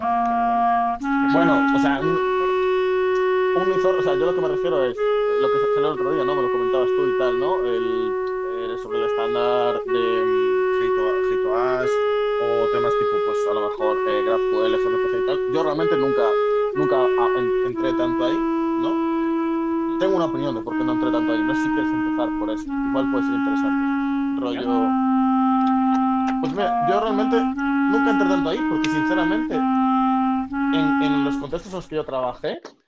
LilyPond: \new Staff \with { instrumentName = "clarinet" } { \time 4/4 \tempo 4 = 61 ais4 cis'4 fis'2~ | fis'4 gis'4 fis'2~ | fis'4 gis'4 fis'2 | gis'2 fis'2 |
gis'4 fis'4 e'2~ | e'4 dis'2 cis'4~ | cis'4 c'2 ais8 c'8 | cis'4 dis'4 c'4 cis'4 | }